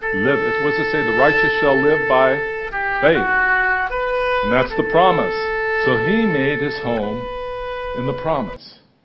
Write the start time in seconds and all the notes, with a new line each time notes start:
0.01 A4
2.71 G4
3.13 F#4
3.90 B4
4.70 A4
7.01 B4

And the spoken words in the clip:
Live. What's it say? The righteous shall live by faith. And that's the promise. So he made his home in the promise.